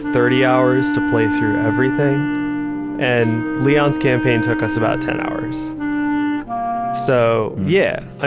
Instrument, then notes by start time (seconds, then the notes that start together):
clarinet
0.00 D4
3.18 D#4
5.76 D4
6.46 A#3